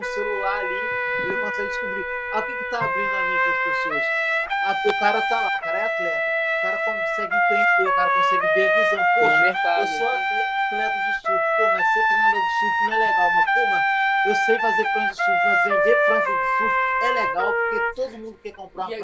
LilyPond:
\new Staff \with { instrumentName = "trumpet" } { \time 4/4 \tempo 4 = 107 b'1~ | b'4 c''2 e''4 | g''2 e''2~ | e''4 f''4 cis''4 dis''4 |
f''4 g''2. | e''4 a''4 ais''4 a''4 | g''2 a''8 g''8 f''4 | d''4 c''2 ais'4 | }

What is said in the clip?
o celular ali ele consegue descobrir. Ah, o que está abrindo a mente das pessoas? A, o cara está lá, o cara é atleta o cara consegue empreender, o cara consegue ver a visão. Poxa, um mercado, eu sou atleta de surf, pô, mas ser treinador de surf não é legal, mas, pô, mas eu sei fazer prancha de surf, mas vender prancha de surf é legal, porque todo mundo quer comprar uma e